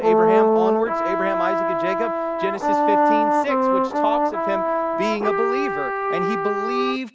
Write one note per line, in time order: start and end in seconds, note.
0.00 0.86 A3
0.86 2.60 E4
2.60 3.46 D4
3.46 3.90 C4
3.92 4.32 D4
4.32 5.19 E4
5.23 6.96 G4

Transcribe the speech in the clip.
Abraham onwards, Abraham, Isaac, and Jacob, Genesis 15, 6, which talks of him being a believer, and he believed